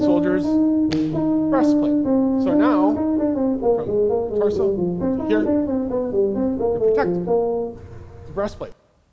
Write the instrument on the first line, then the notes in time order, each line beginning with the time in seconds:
tuba
0.00 D4
0.43 D#4
0.88 D#3
1.13 D#4
1.58 D4
2.04 C4
2.48 D4
2.95 D#4
3.18 D4
3.35 C4
3.62 A#3
3.87 G#3
4.09 A#3
4.30 G#3
4.54 G3
4.77 F3
5.00 C4
5.18 D#4
5.45 D4
5.66 C4
5.90 B3
6.12 G3
6.35 C4
6.59 A#3
6.79 A3
7.03 F3
7.26 A#3